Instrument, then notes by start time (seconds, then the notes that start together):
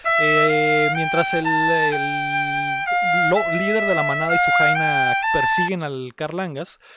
trumpet
0.04 E5
0.48 F5
0.95 G5
1.44 A5
1.92 G5
2.86 F5
3.35 E5
4.29 F5
4.75 G5
5.23 A5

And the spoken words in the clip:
eh, mientras el, el lo- líder de la manada y su jaina persiguen al Carlangas,